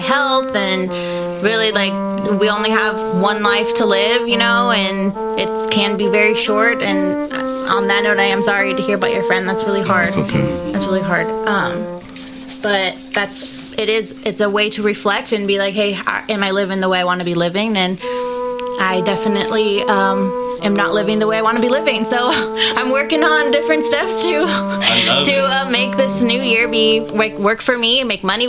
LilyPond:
\new Staff \with { instrumentName = "bassoon" } { \time 4/4 \tempo 4 = 70 c'4 f4 g4 a4 | ais4 g4 a4 ais8 c'8 | d'8 c'8 ais4 c'8 ais8 a8 g8 | f8 g8 a8 f8 c'2~ |
c'1~ | c'4 b4 a4 b4 | e4 a2 ais4 | a8 g8 fis4 g4 d4 | }